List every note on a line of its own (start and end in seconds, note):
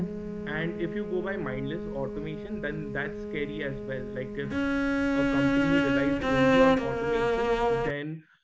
0.00 4.51 G#3
4.51 6.21 C#4
6.22 6.77 C4
6.77 7.90 A#3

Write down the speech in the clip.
And if you go by mindless automation, then that's scary as well. Like if a company relies only on automation, then